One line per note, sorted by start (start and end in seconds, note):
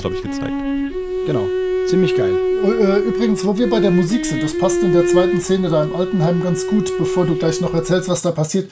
0.00 0.23 F#4
0.23 0.90 C#4
0.90 3.62 F#4
3.62 4.07 F4
4.10 4.52 D#4
4.52 5.43 F4
5.44 8.17 F#4